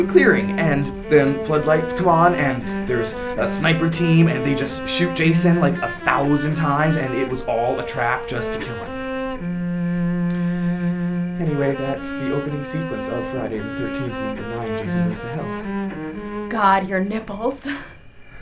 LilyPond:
\new Staff \with { instrumentName = "cello" } { \time 4/4 \tempo 4 = 115 g2 a4 b4 | c'4 g8 a8 b8 g8 c'8 b8 | a4 c'4 f4 f'8 e'8 | d'8 cis'8 d'8 c'8 ais2 |
a8 ais8 c'4 f2~ | f2 ais8 c'8 cis'4 | c'2 cis'4 c'8 ais8 | a8 f8 ais8 gis8 g8 dis8 gis4 | }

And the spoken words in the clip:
a clearing, and then floodlights come on, and there's a sniper team, and they just shoot Jason like a thousand times, and it was all a trap just to kill him. Anyway, that's the opening sequence of Friday the 13th, number 9, Jason Goes to Hell. God, your nipples.